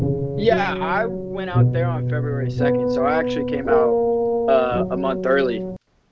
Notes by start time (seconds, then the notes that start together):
0.00 C#3
0.48 F#3
1.54 B2
2.58 B3
3.66 A#3
4.72 F#3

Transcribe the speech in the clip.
Yeah, I went out there on February second, so I actually came out uh, a month early,